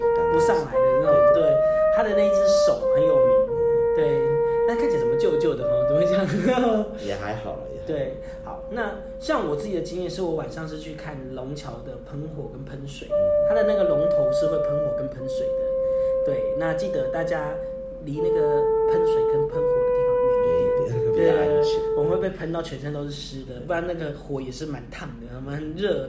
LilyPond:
\new Staff \with { instrumentName = "horn" } { \time 4/4 \tempo 4 = 86 ais'4 c''8 d''8 dis''4 d''4 | c''4 ais'2. | d''4 c''2.~ | c''1~ |
c''2~ c''8. d''4~ d''16~ | d''4.~ d''16 c''2~ c''16~ | c''2 a'2 | b'2 a'2 | }